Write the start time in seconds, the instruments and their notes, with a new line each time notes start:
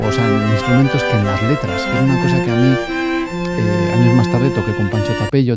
0.01 cello C3, viola C4, violin G4 E5
0.40 cello C4, viola G4, violin C5
0.62 violin F5
0.82 cello B3, violin D5 G5
1.21 cello C4, violin C5 E5
1.45 cello A#3
1.62 cello A3, viola C4, violin F5
1.85 cello G3
2.05 cello F3, viola F4, violin A5
2.47 cello A#3, violin D5 G5
2.87 cello C4, viola E4, violin C5
3.25 cello F3, viola F4, violin A5
4.52 cello F4
4.90 cello D4, violin D5 A#5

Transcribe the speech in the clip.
o sea, en instrumentos que en las letras, que es una cosa que a mí, eh, años más tarde, toqué con Pancho Tapello